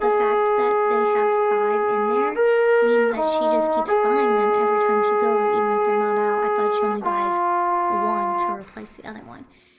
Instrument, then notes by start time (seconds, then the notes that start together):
trombone
0.00 G#4
2.34 A#4
3.16 D#4
3.87 G#4
7.04 F4